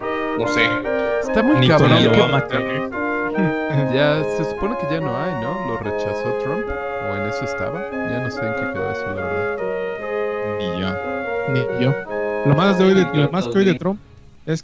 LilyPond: <<
  \new Staff \with { instrumentName = "trumpet" } { \time 4/4 \tempo 4 = 144 dis''4 f''4 g''4 gis''4 | g''4 f''4 dis''4 f''4 | g''4 gis''2. | ais''2 gis''2 |
f''2~ f''8 fis''8 gis''4 | f''4 fis''4 f''4 dis''4~ | dis''2 f''2 | fis''4 gis''2 f''4 | }
  \new Staff \with { instrumentName = "horn" } { \time 4/4 ais'4. c''8 d''4 c''4 | ais'8 dis''4 d''8 c''4 ais'4~ | ais'4 c''2 cis''4~ | cis''2 c''2 |
cis''2. dis''4 | cis''1 | c''2 cis''2~ | cis''4 c''2 gis'4 | }
  \new Staff \with { instrumentName = "trombone" } { \time 4/4 g'4 f'4 ais'4 dis'8 f'8 | g'16 gis'16 ais'4 gis'8 g'4 f'4 | dis'2. f'4 | fis'4 f'4 dis'4 gis'4~ |
gis'1~ | gis'4 fis'4 gis'4 ais'4 | gis'2. ais'4~ | ais'4 dis'2 cis'4 | }
  \new Staff \with { instrumentName = "tuba" } { \time 4/4 dis'4 d'4 c'8 ais8 c'8 d'8 | dis'4 ais4 c'4 d'4 | dis'4 c'4 gis4 cis'4 | fis2 gis2 |
cis'2. c'4 | cis'8 c'8 ais4 gis4 fis4 | gis2 cis'8 c'8 ais8 gis8 | fis4 gis2 cis4 | }
>>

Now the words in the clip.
no sé. Está muy cabrón que- Ya se supone que ya no hay, ¿no? Lo rechazó Trump. ¿O en eso estaba? Ya no sé en qué quedó eso, la verdad. Ni yo. Ni yo. Lo más de hoy de, lo más que hoy de Trump es